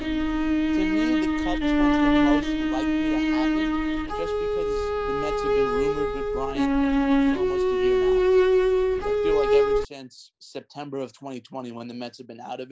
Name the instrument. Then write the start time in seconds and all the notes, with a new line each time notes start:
viola
0.00 D#4
1.61 D4
2.42 D#4
4.09 G#4
6.55 C#4
7.35 F#4
9.01 G#4